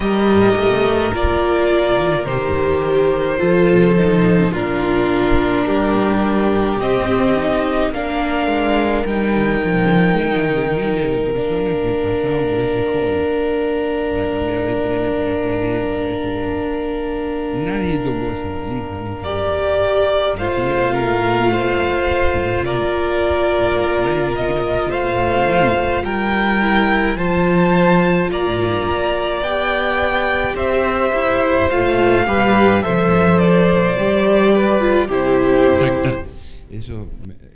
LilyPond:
<<
  \new Staff \with { instrumentName = "violin" } { \time 4/4 \tempo 4 = 53 dis''4 d''4 c''2 | ais'2 dis''4 f''4 | g''2 f''2~ | f''1~ |
f''4 d''4 f''2 | d''4. dis''8 f''4 g''4 | a''4 ais''4 g''4 e''4 | f''4 e''8 d''4. c''4 | }
  \new Staff \with { instrumentName = "violin" } { \time 4/4 ais'2. a'4 | f'4 g'2 ais'4~ | ais'1~ | ais'1~ |
ais'2 c''8 ais'8 c''4 | ais'2 c''4 ais'4 | c''4 d''2 c''4~ | c''8 b'8 c''4. b'8 g'4 | }
  \new Staff \with { instrumentName = "viola" } { \time 4/4 g'4 f'4 g'4 f'8 dis'8 | d'2 c'8 dis'8 d'4 | dis'2 d'2~ | d'1~ |
d'4 g'4 f'2~ | f'2.~ f'8 e'8 | f'2 g'2 | f'8 g'8 a'4 g'8. f'16 e'4 | }
  \new Staff \with { instrumentName = "cello" } { \time 4/4 g8 a8 ais4 dis4 f4 | ais,4 g4 c'4 ais8 gis8 | g8 f8 dis4 ais2~ | ais1~ |
ais2 a2 | ais2 a4 g4 | f4 ais4 b4 c'8 e'8 | a8 g8 f4 g4 c4 | }
>>